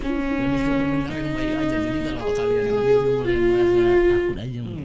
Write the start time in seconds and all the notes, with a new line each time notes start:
0.02 C#4
1.09 D#4
2.19 G#4
3.24 F4